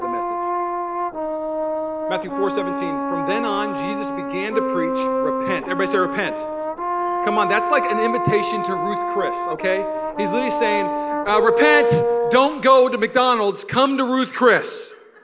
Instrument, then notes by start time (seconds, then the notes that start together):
trombone
0.00 F4
1.13 D#4
2.25 C#4
4.49 C4
5.64 C#4
6.21 D#4
6.76 F4
9.58 D#4
10.14 D4
11.29 A#3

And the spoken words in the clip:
the message. Matthew 4 17. From then on, Jesus began to preach, repent. Everybody say, repent. Come on, that's like an invitation to Ruth Chris, okay? He's literally saying, uh, repent, don't go to McDonald's, come to Ruth Chris.